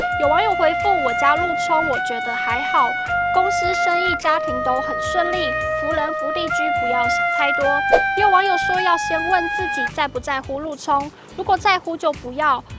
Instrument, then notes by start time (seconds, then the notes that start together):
trumpet
0.00 F5
1.93 F#5
3.07 F5
4.23 D#5
6.49 F5
7.63 G5
8.75 G#5